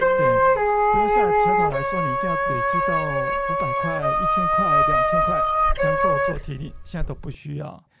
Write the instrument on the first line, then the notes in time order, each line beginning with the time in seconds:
flute
0.00 C5
0.56 G#4
1.72 C#5
4.01 D#5
5.77 C#5